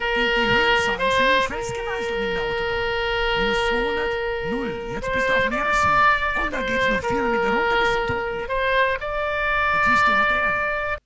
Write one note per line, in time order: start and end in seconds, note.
0.00 0.98 A#4
0.98 1.48 C5
1.51 5.01 A#4
5.02 5.50 C5
5.50 6.50 D5
6.52 7.02 C5
7.02 8.48 A#4
8.48 8.98 C5
9.00 10.98 D5